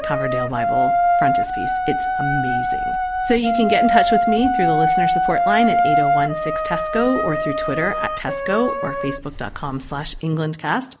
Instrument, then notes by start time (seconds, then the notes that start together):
flute
0.00 D#5
0.51 F5
1.44 F#5
3.42 F5
4.36 F#5
5.33 F5
6.27 D#5
8.25 C#5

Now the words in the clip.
Coverdale Bible frontispiece. It's amazing. So you can get in touch with me through the listener support line at 8016-TEYSKO or through Twitter at Teysko or facebook.com slash englandcast.